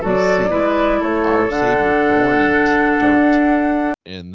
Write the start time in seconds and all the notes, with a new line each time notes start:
0.00 F#3 F#4 A4 D5
0.49 G#3 E4 B4
0.99 A3 A4 C#5
1.48 D3 D4 F#5
3.00 D4